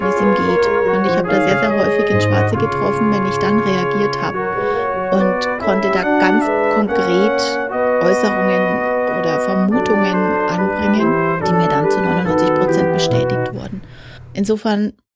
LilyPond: <<
  \new Staff \with { instrumentName = "trumpet" } { \time 4/4 \tempo 4 = 142 cis''2. f''4 | dis''2 cis''2~ | cis''1~ | cis''16 d''4 e''4 fis''4 e''8.~ |
e''16 fis''2 dis''4.~ dis''16~ | dis''2. d''4 | c''4 b'4 c''4 a'4 | b'4 a'4 g'4 fis'4 | }
  \new Staff \with { instrumentName = "horn" } { \time 4/4 gis'4 ais'4. c''8 cis''4~ | cis''4 c''4 gis'2~ | gis'2~ gis'16 ais'8 b'8 cis''8.~ | cis''8. b'8 a'8 g'8 fis'4 b'8.~ |
b'16 cis''2 b'4.~ b'16~ | b'2. a'8 g'8 | a'4 g'2 a'4~ | a'8 g'8 fis'4. e'4 dis'8 | }
  \new Staff \with { instrumentName = "trombone" } { \time 4/4 f'2 fis'4 gis'4~ | gis'4. fis'8 f'2~ | f'2~ f'16 fis'4.~ fis'16~ | fis'4~ fis'16 e'4 d'4.~ d'16~ |
d'16 cis'2 fis'4.~ fis'16~ | fis'2. d'4~ | d'2 e'4 d'4~ | d'4 b2. | }
  \new Staff \with { instrumentName = "tuba" } { \time 4/4 cis'8 b8 ais8 gis8 fis8 f8 dis8 cis8 | gis4 gis,4 cis2~ | cis2~ cis16 fis8 gis8 ais8 fis16~ | fis16 b4 cis'4 d'4 gis8.~ |
gis16 ais2 b4.~ b16~ | b2. fis4~ | fis4 g4 e4 fis4 | g4 dis4 e4 b,4 | }
>>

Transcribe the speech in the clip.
wie es ihm geht. Und ich habe da sehr, sehr häufig in Schwarze getroffen, wenn ich dann reagiert habe und konnte da ganz konkret Äußerungen oder Vermutungen anbringen, die mir dann zu 99 Prozent bestätigt wurden. Insofern,